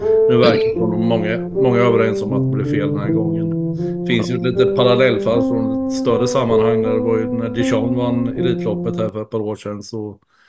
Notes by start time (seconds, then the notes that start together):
0.00 A3
0.75 F3
1.53 G3
2.28 C3
2.62 D3
3.04 E3
3.77 F3
4.55 G3
5.32 C4
6.08 B3
6.49 A3
6.84 B3
7.58 C4
8.37 F3